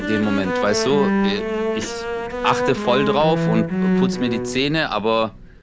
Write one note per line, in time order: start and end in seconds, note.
0.00 0.23 D4
0.23 0.44 C#4
0.44 0.66 B3
0.66 0.89 A3
0.90 1.35 G3
1.35 1.81 A3
1.84 2.30 A#3
2.30 2.74 B3
2.74 3.20 G#3
3.22 3.68 E3
3.69 4.13 F#3
4.13 4.59 B2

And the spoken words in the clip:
den Moment, weißt du, äh, ich achte voll drauf und putz mir die Zähne, aber